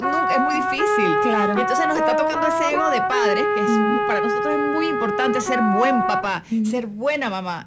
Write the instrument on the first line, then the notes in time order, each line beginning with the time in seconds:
trombone
0.01 F#4
0.78 G#4
1.56 F#4
1.96 D#4
2.33 E4
2.73 F#4
3.11 G#4
5.45 F#4